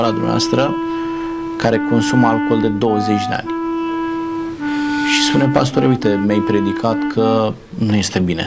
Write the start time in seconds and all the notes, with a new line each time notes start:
0.00 E4
1.68 D4
2.82 B3
3.43 E4
4.56 D4
5.69 C4
5.98 D4
6.26 E4
6.85 D4
7.12 C4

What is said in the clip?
la dumneavoastră care consumă alcool de 20 de ani și spune, pastore, uite, mi-ai predicat că nu este bine